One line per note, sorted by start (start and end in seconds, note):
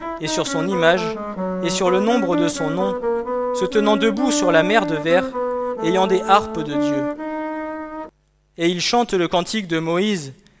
0.00 0.20 E4
0.24 0.45 D#4
0.45 0.68 C#4
0.69 0.93 B3
0.95 1.13 A3
1.13 1.35 G#3
1.35 1.81 F#3
1.83 2.06 B3
2.06 2.29 C#4
2.30 2.53 D4
2.54 2.77 C#4
2.77 3.00 B3
3.00 3.23 A#3
3.23 3.69 B3
3.69 4.15 C#4
4.15 5.07 D4
5.07 5.30 C4
5.31 5.76 B3
5.76 6.68 A3
6.70 7.16 D4
7.16 8.09 D#4